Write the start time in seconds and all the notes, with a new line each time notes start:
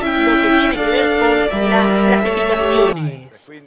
0.00 C#4 E4 E5 G5
0.74 D4 A4 D5 F5
1.49 G3 A#4 E5
2.21 A3 A4 C#5
2.58 G4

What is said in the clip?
lo que tiene que ver con las clasificaciones.